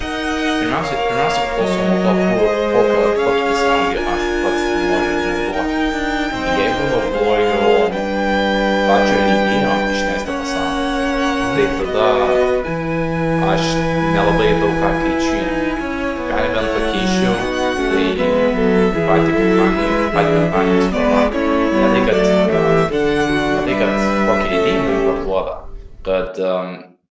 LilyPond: <<
  \new Staff \with { instrumentName = "violin" } { \time 4/4 \tempo 4 = 76 fis''4 f''4 dis''2 | f''4 gis''2 g''4~ | g''4 f''4 g''2~ | g''4 fis''2 dis''4 |
gis''1~ | gis''4 fis''2 e''4~ | e''2~ e''8 d''8 cis''4 | d''8 e''8 fis''4 e''2 | }
  \new Staff \with { instrumentName = "violin" } { \time 4/4 dis''4 cis''2 c''4 | cis''4 ais'2. | c''2 b'2~ | b'4 cis''2 b'4~ |
b'1 | cis''2 fis'4 b'8 a'8 | gis'8 a'8 b'8 gis'8 a'8 b'8 e'4 | a'8 g'8 a'8 fis'8 b'4 a'8 g'8 | }
  \new Staff \with { instrumentName = "viola" } { \time 4/4 ais'2. gis'4~ | gis'4 f'2 dis'4~ | dis'4 gis'4 d'2~ | d'4 cis'2 fis'4 |
e'1~ | e'2 dis'8 cis'8 b4 | e'4. d'8 cis'8 b8 cis'8 b8 | a4 d'2 cis'4 | }
  \new Staff \with { instrumentName = "cello" } { \time 4/4 dis'4 ais4 fis4 gis4 | cis'4 d'2 dis'8 d'8 | c'8 ais8 gis4 g2~ | g4 ais2 b4 |
e2. e'8 dis'8 | cis'8 b8 a8 fis8 b8 a8 gis8 fis8 | e8 fis8 gis8 e8 fis8 gis8 a8 g8 | fis8 e8 d4 g4 a4 | }
>>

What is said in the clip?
Pirmiausia, pirmiausia priklauso nuo to, kur, kokio, kokį pasaulį aš pats noriu naudoti. Mhm. Jeigu naudoju pačio leidėjo išleistą pasaulį, Mhm. tai tada aš nelabai daug ką keičiu jame. Ką nebent pakeičiau, tai patį, kompanijų, patį kampanijos formatą. Ne tai, kad, um, ne tai, kad kokį leidėjį mums parduoda, kad um,